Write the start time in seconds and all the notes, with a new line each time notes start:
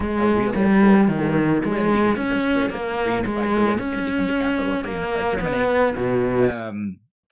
0.00 G#3
0.55 G3
1.08 D#3
1.65 G#3
2.16 C#4
2.70 A#3
3.25 G#3
3.78 C#4
4.84 A#3
5.40 B3
5.96 B2